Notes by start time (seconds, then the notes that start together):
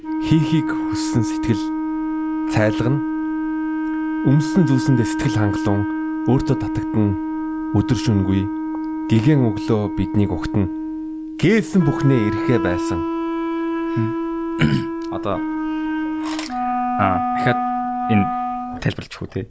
0.00 D#4
11.76 E4
15.29 D#4
16.46 B3